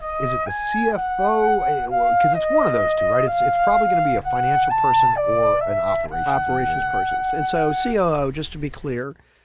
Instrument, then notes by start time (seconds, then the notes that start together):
flute
0.00 D#5
0.46 G#5
0.95 F#5
1.89 F5
2.34 D#5
3.27 F5
4.23 F#5
4.69 A5
5.16 D5
5.60 E5
6.10 F#5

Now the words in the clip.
is it the CFO? Because it's one of those two, right? It's it's probably going to be a financial person or an operations operations persons. And so COO, just to be clear,